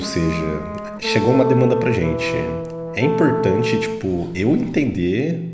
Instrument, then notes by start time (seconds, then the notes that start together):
bassoon
0.00 G#3
1.01 A3
1.99 E3
2.99 A3